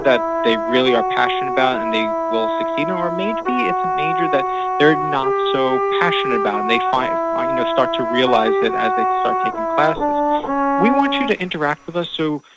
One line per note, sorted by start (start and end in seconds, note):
0.00 0.85 E4
0.85 1.72 F#4
1.72 3.45 E4
3.45 5.19 F#4
5.22 6.52 G4
6.52 6.95 F#4
6.96 8.25 E4
8.25 8.45 F#4
8.45 8.66 G4
8.67 9.53 F#4
9.53 9.97 E4
9.98 10.42 D4
10.46 11.33 C#4